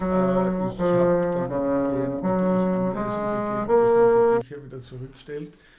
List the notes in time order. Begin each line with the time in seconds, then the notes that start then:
0.00 F#3
0.78 F3
1.48 C#3
2.22 F#3
2.94 G#3
3.67 A#3